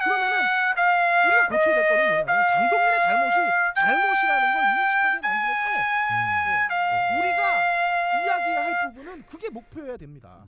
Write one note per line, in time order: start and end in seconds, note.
0.00 0.74 F#5
0.76 1.50 F5
1.51 2.25 D#5
2.27 3.75 F5
3.75 5.22 G5
5.22 6.69 G#5
6.69 8.92 F5